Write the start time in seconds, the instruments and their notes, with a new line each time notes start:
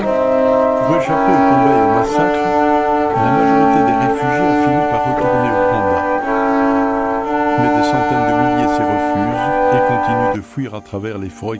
0.00 double bass C4, trombone D#4, saxophone C5, flute E5
1.03 double bass C#4, trombone E4, saxophone A#4, flute G5
1.56 saxophone A4
2.07 double bass D4, trombone D4, flute F#5
3.12 trombone A3, double bass C#4, flute G5
4.14 double bass D4, trombone D4, flute F#5
5.17 double bass B3, saxophone B4, flute G5
6.20 double bass C#4, trombone E4, saxophone A4
7.24 double bass D4, trombone D4, flute F#5
9.31 double bass B3, saxophone B4, flute G5